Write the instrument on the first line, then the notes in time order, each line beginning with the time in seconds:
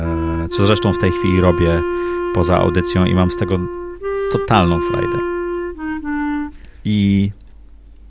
clarinet
0.00 E4
0.48 F4
4.00 G4
4.49 F4
5.74 D#4
6.00 D4